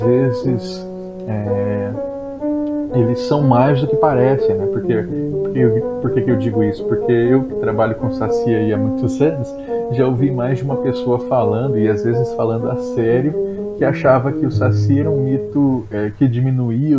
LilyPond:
\new Staff \with { instrumentName = "tuba" } { \time 4/4 \tempo 4 = 124 b4 fis2 b4 | cis'4 d'4 b4 c'8 b8 | a8 gis8 a8 g8 f8 d8 g8 a8 | b8 g8 c'8 ais8 gis8 ais8 c'8 gis8 |
cis'8 c'8 ais4 c'4 cis'4 | ais4 fis4 b4. ais8 | gis4 ais4 b4 f8 g8 | gis8 e8 cis8 dis8 gis,4 gis4 | }